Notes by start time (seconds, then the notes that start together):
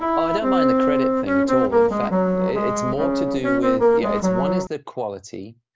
0.00 E4
0.41 C4
1.25 C#4
1.47 C4
1.71 A#3
1.89 G#3
2.10 F#3
2.54 G#3
2.95 C#3
3.42 C#4
3.61 C4
3.79 A#3
4.02 G#3
4.21 F#3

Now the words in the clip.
Oh, I don't mind the credit thing at all. In fact, it's more to do with, yeah, it's one is the quality.